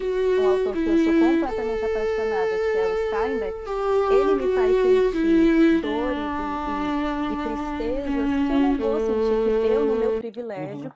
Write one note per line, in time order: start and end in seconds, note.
0.00 0.72 F#4
0.74 1.47 E4
1.47 3.66 A4
3.66 4.39 G4
4.39 5.13 F#4
5.13 5.82 E4
5.82 8.02 D4
8.06 8.79 C#4
8.79 10.21 A3